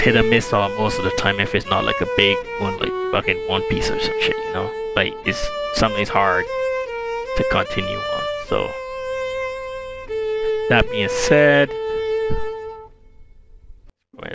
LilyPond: \new Staff \with { instrumentName = "violin" } { \time 4/4 \tempo 4 = 149 a'4 b'2. | cis''4 b'4 ais'4 fis'4 | a'1~ | a'4 d''4. c''8 ais'4 |
c''4 ais'4 c''4 d''4~ | d''4 c''2.~ | c''4 a'2 b'4~ | b'4 a'2. | }